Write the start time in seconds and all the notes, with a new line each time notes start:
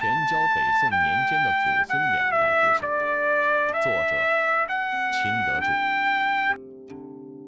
0.00 A5
0.91 G5
1.88 F#5
2.31 E5
2.81 D5
3.73 E5
4.68 F#5
5.61 G5